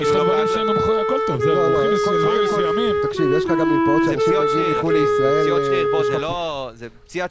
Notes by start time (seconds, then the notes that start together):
0.00 A4
1.38 G#4
3.14 F#4
3.44 E4
4.14 A4
4.86 G#4